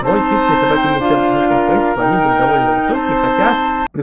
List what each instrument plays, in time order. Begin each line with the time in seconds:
0.00 bassoon C4, clarinet D#4, oboe C5, flute A5
0.75 flute G5
0.98 bassoon D4, clarinet F4, flute F5
1.49 oboe A#4
1.97 clarinet D#4, bassoon D#4, flute G5
2.92 bassoon C4, oboe C5, flute A5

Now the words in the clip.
Но действительно, если брать именно темп жилищного строительства, они были довольно высокие, хотя при